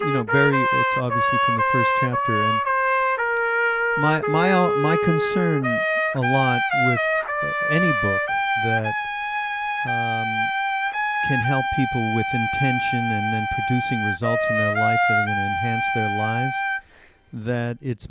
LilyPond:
\new Staff \with { instrumentName = "trumpet" } { \time 4/4 \tempo 4 = 114 gis'8 ais'8 c''4 cis''4 c''4 | cis''4 c''4 ais'2 | gis'2~ gis'8. dis''4 g''16~ | g''8. f''8 dis''8 d''2 g''16~ |
g''8. gis''2 g''4~ g''16~ | g''8. gis''4 g''2~ g''16~ | g''2. dis''4 | f''4 g''2. | }